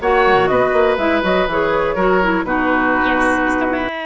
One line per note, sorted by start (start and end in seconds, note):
0.00 0.49 A#3
0.00 0.98 F#4
0.00 0.49 C#5
0.00 0.47 F#5
0.47 0.72 B3
0.47 1.94 B4
0.47 0.96 D#5
0.72 0.97 A#3
0.97 1.22 G#3
0.97 1.22 E4
0.97 1.22 E5
1.22 1.46 F#3
1.22 1.46 F#4
1.22 1.48 D#5
1.46 1.95 E3
1.46 1.97 G#4
1.46 2.44 C#5
1.94 2.43 F#3
1.94 2.21 F#4
1.94 2.43 A#4
2.22 2.45 E4
2.43 3.89 B2
2.43 3.89 D#4
2.43 3.89 F#4
2.43 3.89 B4